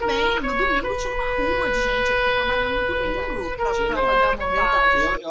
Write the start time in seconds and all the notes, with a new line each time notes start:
0.00 A#4
0.42 C#5
0.83 B4
3.58 A#4
3.95 C5
4.39 C#5